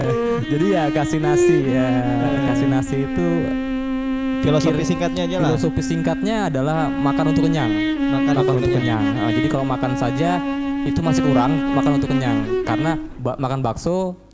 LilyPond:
\new Staff \with { instrumentName = "viola" } { \time 4/4 \tempo 4 = 147 ais4 dis'2 f'4 | c'4 cis'2 c'4~ | c'1~ | c'1~ |
c'8 cis'2 dis'4 cis'8~ | cis'8 fis'8 f'8 dis'8 cis'8 dis'4 cis'8~ | cis'2. c'4 | cis'4. c'8 cis'8 fis'8 dis'4 | }